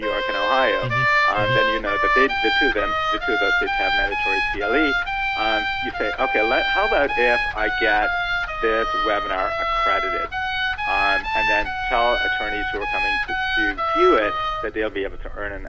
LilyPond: \new Staff \with { instrumentName = "oboe" } { \time 4/4 \tempo 4 = 131 c''2 d''4 c''4 | d''4 g''4 dis''4 f''4 | g''4 gis''4 f''4 g''4~ | g''4 f''8 g''2 gis''8~ |
gis''8 fis''4 f''4 dis''4.~ | dis''8 e''2 fis''4 gis''8~ | gis''8 a''4 fis''2~ fis''8 | gis''4 fis''4 e''4 dis''4 | }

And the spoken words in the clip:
York and Ohio. Mm-hmm. Um, mm-hmm. Then you know that they, the two of them, the two of those states have mandatory CLE. Um, you say, okay, let, how about if I get this webinar accredited? um, and then tell attorneys who are coming to, to view it that they'll be able to earn an